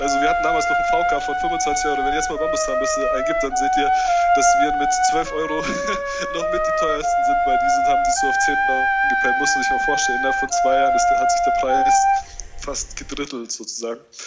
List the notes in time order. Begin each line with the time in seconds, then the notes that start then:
0.00 F5
1.17 F#5
2.33 D#5
3.17 E5
3.49 F#5
4.07 F5
4.64 F#5
5.24 C#5
6.39 D#5
7.01 F5
8.14 G5
10.49 F5
11.66 G5